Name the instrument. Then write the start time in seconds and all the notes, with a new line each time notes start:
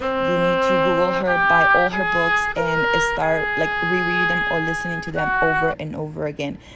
oboe
0.00 C4
1.26 G4
1.91 G#4
2.55 A#4
3.20 G#4
5.15 F#4